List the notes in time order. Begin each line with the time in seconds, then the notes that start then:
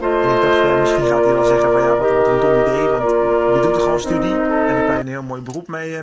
0.00 A3 F4 C5 D#5
1.00 A#3 A#4 D5
1.97 D#3 G4 D#5
2.99 A#3 F4 D5
4.02 C4 D#4 D#5
4.48 A4